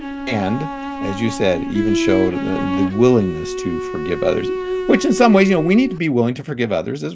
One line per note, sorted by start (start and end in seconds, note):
0.00 1.74 C#4
1.74 2.31 E4
2.31 2.89 C#4
2.91 5.97 F#4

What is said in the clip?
and as you said even showed the, the willingness to forgive others which in some ways you know we need to be willing to forgive others as